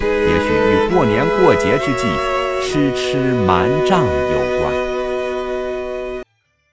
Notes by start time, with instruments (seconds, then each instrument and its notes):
0.00 cello G#3, viola D#4, violin G#4 B4
0.47 violin A4
0.89 viola G#4, violin B4 E5
1.76 cello A#3, viola F#4, violin C#5
2.70 cello B3, violin B4 D#5